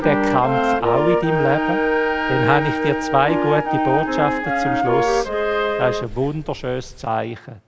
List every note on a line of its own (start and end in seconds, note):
0.00 0.41 G3
0.00 0.42 D4
0.00 0.41 G4
0.00 0.40 A#4
0.41 0.81 A3
0.41 0.80 C4
0.41 0.82 C5
0.41 0.81 F5
0.80 1.21 A#3
0.80 1.20 F4
0.80 4.04 A#4
0.80 1.21 D5
1.21 3.23 D#3
1.21 3.24 D#4
1.21 3.22 G5
3.23 3.63 D4
3.23 3.61 F4
3.23 3.65 G#5
3.61 4.41 D#4
3.61 4.04 D#4
3.61 4.04 G5
4.04 4.42 C4
4.04 4.83 G#4
4.04 4.44 G#5
4.42 4.82 C#4
4.42 4.62 C#4
4.42 5.24 F5
4.62 4.83 D#4
4.83 5.25 A#3
4.83 5.04 F4
4.83 5.23 C#5
5.04 5.24 G4
5.23 6.05 G#3
5.23 6.07 G#4
5.23 6.04 C5
5.23 6.05 D#5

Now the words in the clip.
den Kampf auch in deinem Leben? Dann habe ich dir zwei gute Botschaften zum Schluss. Das ist ein wunderschönes Zeichen.